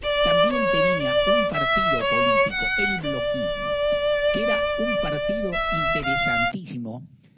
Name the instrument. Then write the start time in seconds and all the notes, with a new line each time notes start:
violin
0.02 D5
0.50 C#5
1.00 D5
1.53 E5
2.00 C#5
2.50 F#5
3.02 D5
5.52 E5
6.03 F5